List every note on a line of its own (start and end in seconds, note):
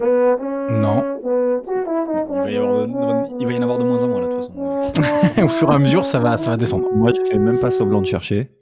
0.00 0.38 B3
0.38 1.20 C#4
1.22 1.63 B3
1.66 1.86 F#4
1.86 2.05 E4
2.05 2.26 D#4
2.28 2.46 C#4
2.46 2.87 B3
2.88 3.28 C#4
3.28 4.51 B3
4.54 4.93 C#4
4.93 5.33 D4
5.33 5.74 E4
5.74 6.15 C#4
6.16 6.35 D4
6.35 6.56 E4
6.57 8.20 F#4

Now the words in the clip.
non. Bon, il va y avoir de, il va y en avoir de moins en moins là de toute façon. Au fur et à mesure, ça va, ça va descendre. Moi, je fais même pas semblant de chercher.